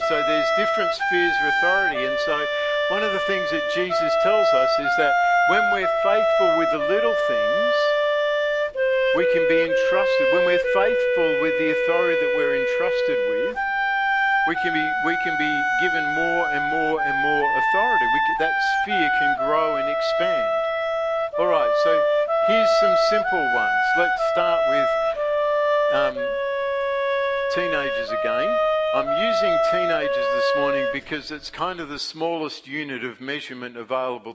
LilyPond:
\new Staff \with { instrumentName = "clarinet" } { \time 4/4 \tempo 4 = 62 e''4 g''4 d''2 | e''4 f''4 e''4 d''4~ | d''4 c''8 b'8 c''4 b'4~ | b'2 g''4 fis''4~ |
fis''4. g''8 a''4 g''8 fis''8 | e''2 d''4 e''4 | fis''4 e''4 d''4 cis''4~ | cis''4 dis''4 e''4 cis''4 | }